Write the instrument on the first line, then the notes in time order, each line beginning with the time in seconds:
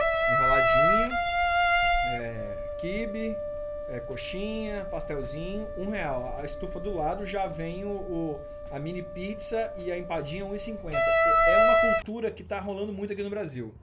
violin
0.00 E5
1.09 F5
2.19 D5
10.92 E5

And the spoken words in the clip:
Enroladinho, é, quibe, é, coxinha, pastelzinho, um real. A estufa do lado já vem o, o- a mini pizza e a empadinha 1,50. É- É uma cultura que tá rolando muito aqui no Brasil.